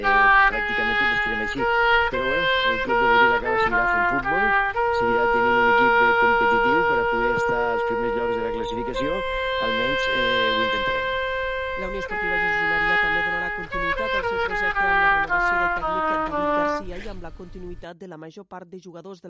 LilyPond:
\new Staff \with { instrumentName = "oboe" } { \time 4/4 \tempo 4 = 114 g'4 gis'2 ais'4 | c''4. ais'4 a'8 f'4 | g'4 ais'2.~ | ais'1~ |
ais'4 c''2.~ | c''2. gis'4~ | gis'2 cis''8 c''8 ais'8 gis'8 | g'4 f'4 dis'4 d'4 | }